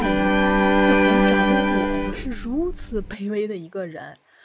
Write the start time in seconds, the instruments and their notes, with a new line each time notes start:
0.00 cello G3, viola D4, violin B4 G5